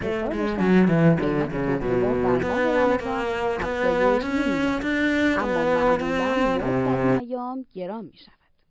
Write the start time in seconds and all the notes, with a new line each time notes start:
0.01 A3
0.32 G#3
0.59 F#3
0.88 E3
1.20 D3
1.51 C#3
1.80 B2
2.42 B3
2.99 A#3
3.62 B3
4.21 C#4
4.82 D4
5.40 B3
6.00 C4
6.60 C3